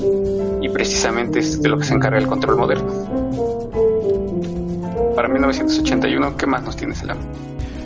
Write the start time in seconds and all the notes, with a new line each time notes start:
0.00 G3
1.25 D#3
1.56 D3
1.86 C3
2.15 C4
2.45 G3
3.10 C4
3.36 A#3
3.75 A3
4.02 G3
4.31 F3
4.95 A#3
5.27 C4
5.55 D#4
5.85 C4